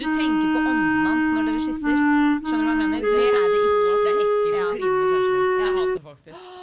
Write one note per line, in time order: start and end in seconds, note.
0.00 1.80 D#4
1.80 2.40 D4
2.40 2.99 D#4
2.99 4.78 G#4
4.78 5.97 F#4